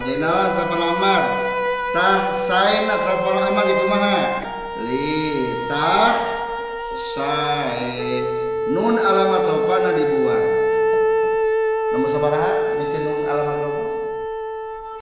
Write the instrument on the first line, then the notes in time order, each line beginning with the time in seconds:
violin
0.00 B4
2.65 C5
4.43 A#4
7.97 A4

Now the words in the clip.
Jadi terapan amar. Tah sayina terapan amar jadi kumaha? Li tah sae. Nun alamat ropana dibuang nomor sabaraha micin nun alamat ropa